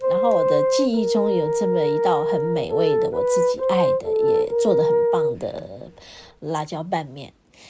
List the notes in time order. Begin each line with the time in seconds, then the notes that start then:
0.00 C5
0.92 A#4
2.69 A4
3.12 B4
3.57 C5
4.04 A4
4.48 A#4